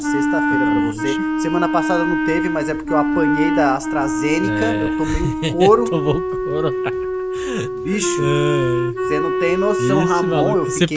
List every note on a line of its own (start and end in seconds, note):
0.00 0.94 D4
0.94 2.82 D#4
2.84 3.78 D4
3.79 5.65 D#4
5.65 7.99 F#4
7.99 8.93 F4
8.93 10.80 F#4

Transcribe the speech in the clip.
sexta-feira pra você. Semana passada não teve, mas é porque eu apanhei da AstraZeneca. É. Eu tomei um couro. Tomou couro. Bicho, Ai. você não tem noção, Esse Ramon. maluco. Eu Se fiquei...